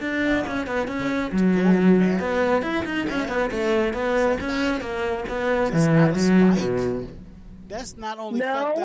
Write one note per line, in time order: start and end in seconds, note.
0.00 0.44 D4
0.47 0.66 C#4
0.66 0.87 B3
0.87 1.31 C#4
1.31 2.19 F#3
2.19 2.62 B3
2.62 2.84 E4
2.85 3.07 D#4
3.09 3.28 C#4
3.28 3.50 B3
3.51 3.93 A3
3.93 4.37 B3
4.40 4.80 C#4
4.80 5.24 A#3
5.28 5.72 B3
5.72 6.13 E3
6.13 6.57 F#3
6.59 7.03 B2